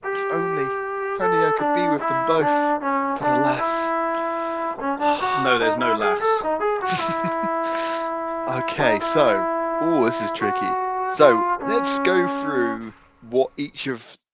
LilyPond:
\new Staff \with { instrumentName = "trombone" } { \time 4/4 \tempo 4 = 150 g'2. a'4 | d'4 e'4 d'4 cis'4 | d'4 e'2. | cis'8 d'8 fis'4 dis'8 e'8 gis'8 a'8 |
dis'8 gis'8 fis'8 e'2~ e'8~ | e'2 dis'8 e'4.~ | e'2 fis'2 | f'4 cis'2. | }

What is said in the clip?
If only, if only I could be with them both. But alas. No, there's no lass. okay, so oh, this is tricky. So let's go through what each of